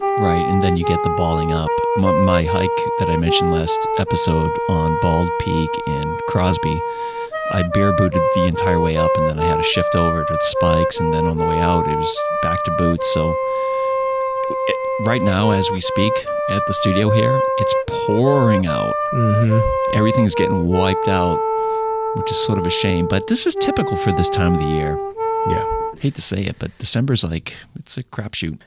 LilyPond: \new Staff \with { instrumentName = "saxophone" } { \time 4/4 \tempo 4 = 74 g'4 gis'4 ais'8 c''8 ais'4 | g'8 a'8 ais'2.~ | ais'4 dis''8 d''8 c''8 ais'8 c''8 a'8 | d''4 c''8 ais'8 a'4 d''4 |
c''2. ais'8 c''8 | d''4 c''4 ais'8 c''8 d''4 | c''4 ais'8 a'2~ a'8~ | a'4 g'2 a'4 | }